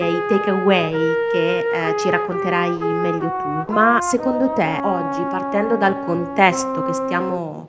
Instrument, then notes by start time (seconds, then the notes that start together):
trombone
0.00 G#4
0.92 A#4
1.83 G#4
2.30 G4
2.80 G#4
3.20 F#4
3.70 F4
4.17 D#4
4.62 C#4
6.47 C4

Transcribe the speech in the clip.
e i takeaway che eh, ci racconterai meglio tu, ma secondo te oggi, partendo dal contesto che stiamo